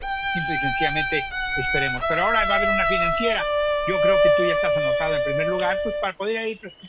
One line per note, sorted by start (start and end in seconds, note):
0.02 1.31 G5
1.31 1.98 F#5
2.01 3.36 E5
3.38 6.07 D5